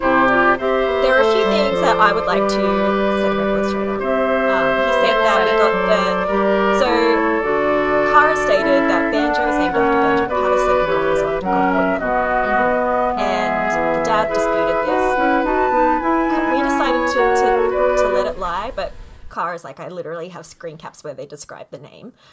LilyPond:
<<
  \new Staff \with { instrumentName = "flute" } { \time 4/4 \tempo 4 = 105 c''8 d''8 e''2 d''4~ | d''2. e''4~ | e''2 d''2 | cis''4 d''2 e''4 |
fis''2 d''4 cis''8 d''16 e''16 | fis''8 e''8 dis''2 e''4~ | e''2 fis''4 a''4 | gis''2 fis''8. a'16 d''4 | }
  \new Staff \with { instrumentName = "oboe" } { \time 4/4 g'4 c''2. | b'2. c''4~ | c''2. ais'4 | a'1~ |
a'8 b'8 cis''4 b'2 | ais'4 fis'2 gis'4~ | gis'4 b'2.~ | b'4 cis''2 b'4 | }
  \new Staff \with { instrumentName = "clarinet" } { \time 4/4 e'8 f'8 g'4 a'2 | g'1~ | g'4 a'2 g'4 | e'4 fis'2 e'4 |
d'4 cis'4 fis'4 g'4 | cis'4 b2.~ | b4 gis'4 fis'8 e'8 fis'8 dis'8 | e'2 fis'2 | }
  \new Staff \with { instrumentName = "bassoon" } { \time 4/4 c4 c'8 b8 a8 g8 f4 | g2. c'4~ | c'8 b8 a4 fis4 g4 | a4 d2 cis'4 |
d'4 ais4 b4 e4 | fis4 b,4 b4 gis4 | e4 e'4 dis'8 cis'8 dis'8 b8 | e'8 dis'8 cis'8 b8 ais4 b4 | }
>>